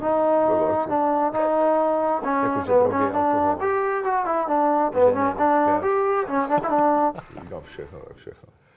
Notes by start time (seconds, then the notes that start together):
0.00 D#4
0.88 D4
1.32 D#4
2.24 C#4
2.66 B3
2.91 C#4
3.12 D4
3.60 G4
4.04 F#4
4.25 E4
4.47 D4
4.93 B3
5.13 C#4
5.38 D4
5.81 G4
6.27 C#4
6.48 D4
6.63 E4
6.69 D4